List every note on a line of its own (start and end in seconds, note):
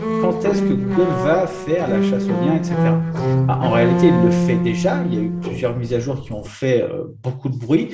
0.00 0.45 A3
0.48 0.92 G3
0.92 1.83 F#3
1.84 2.29 G3
2.29 2.71 F3
2.71 3.17 E3
3.18 3.62 C3
3.62 5.44 F3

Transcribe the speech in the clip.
quand est-ce que Google va faire la chasse aux liens, etc. Bah, en réalité, il le fait déjà. Il y a eu plusieurs mises à jour qui ont fait euh, beaucoup de bruit